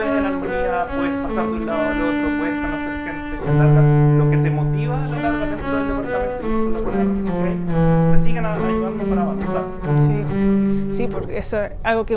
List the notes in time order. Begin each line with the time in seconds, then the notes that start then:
0.00 C#4
0.46 B3
0.87 C#4
1.28 A3
1.69 D4
3.46 D3
5.15 D4
5.60 C#4
6.03 B3
6.42 A3
6.89 G3
7.27 F3
7.70 E3
8.59 A3
8.99 G3
9.44 F#3
9.85 D3
10.28 G3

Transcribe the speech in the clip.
es en armonía, puedes pasar de un lado al otro, puedes conocer gente y a larga, lo que te motiva a la larga dentro del departamento, y esas son las buenas herramientas que hay, te siguen ayudando para avanzar. Sí, sí, porque eso es algo que